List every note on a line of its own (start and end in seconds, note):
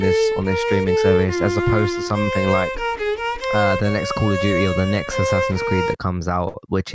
0.00 0.42 A4
0.45 0.85 A#4
0.85 1.28 A4
1.28 2.13 F4
2.13 2.76 C5
2.76 2.97 A#4
2.98 3.17 G#4
3.17 3.38 A#4
3.40 3.82 C5
3.83 5.10 C#5
5.10 5.52 C5
5.54 5.95 A#4